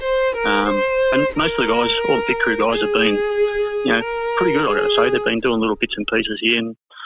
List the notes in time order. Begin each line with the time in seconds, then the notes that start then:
0.00 C5
0.33 A#4
0.65 C5
1.35 A#4
2.71 G#4
3.99 A#4
4.67 G#4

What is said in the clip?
Um, and most of the guys, all the pit crew guys, have been, you know, pretty good. I got to say, they've been doing little bits and pieces here, and,